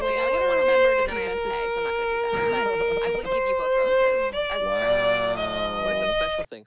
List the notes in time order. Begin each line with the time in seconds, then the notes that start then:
0.00 C5
1.09 A#4
3.25 C5
4.32 D5
5.36 D#5